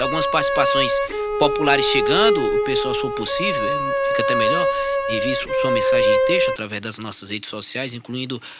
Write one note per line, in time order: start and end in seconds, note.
0.00 1.09 C#5
1.11 3.27 G#4
3.27 5.45 C#5
5.47 6.56 C5